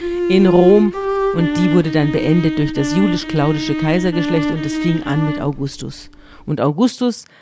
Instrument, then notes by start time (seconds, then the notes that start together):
viola
0.00 F4
0.92 G4
1.37 D4
1.83 D#4
2.74 D4
3.21 D#4
4.12 D4
4.56 D#4
5.03 D4